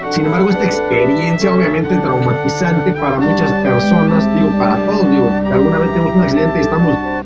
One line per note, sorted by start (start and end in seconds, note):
0.00 0.25 D4
0.00 0.23 F#4
0.00 0.47 A4
0.00 0.92 F#5
0.24 0.48 C#4
0.24 0.46 E4
0.47 0.70 B3
0.47 1.39 D4
0.47 1.37 B4
0.70 0.92 A3
0.92 1.37 G3
0.92 1.82 E5
1.39 1.82 A3
1.39 1.84 C#4
1.39 3.19 A4
1.82 3.18 D3
1.82 2.96 D4
1.82 2.94 F#5
2.94 3.17 E4
2.94 3.17 G5
3.17 3.40 D4
3.17 3.62 F#4
3.17 4.09 D5
3.17 3.65 A5
3.42 3.61 C#4
3.61 4.07 B3
3.61 4.99 G4
3.61 4.08 G5
4.08 4.54 C4
4.08 4.52 E5
4.08 5.43 A5
4.52 5.45 D4
4.52 5.87 D5
5.00 5.44 F#4
5.44 6.80 G4
5.44 5.68 G4
5.44 6.34 A#5
5.68 5.90 F#4
5.89 6.14 E4
5.89 6.78 E5
6.15 6.34 D4
6.34 6.56 C4
6.34 7.22 A5
6.56 6.78 A3
6.78 7.22 D4
6.78 7.22 F#4
6.78 7.00 D5
7.02 7.22 C5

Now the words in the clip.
Sin embargo, esta experiencia obviamente traumatizante para muchas personas, digo, para todos, digo, que alguna vez tenemos un accidente y estamos